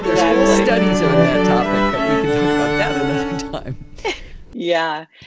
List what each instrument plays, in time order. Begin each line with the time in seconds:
0.00 cello A3, viola E4, violin A4 C#5
0.34 cello G3
0.67 cello F#3, viola D4, violin D5
0.98 cello E3, violin G4
1.32 cello F#3, violin A4
1.60 cello G3, violin B4 E5
1.93 cello A3, viola C#4, violin A4
2.23 cello D3, viola D4, violin F#5
2.89 viola C#4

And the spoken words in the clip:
there's whole studies on that topic but we can talk about that another time. Yeah.